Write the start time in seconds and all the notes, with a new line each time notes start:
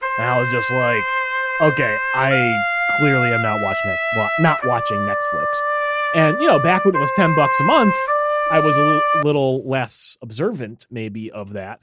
0.01 C5
2.30 F5
3.44 E5
4.61 D5
6.94 C5
8.07 D5